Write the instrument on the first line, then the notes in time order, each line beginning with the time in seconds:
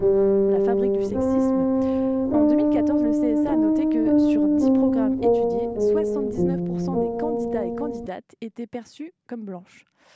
tuba
0.00 G3
1.13 C4
2.31 D4
3.47 D#4
4.05 D4
4.60 C4
5.21 A#3
5.75 G#3
6.37 F3
6.92 A#3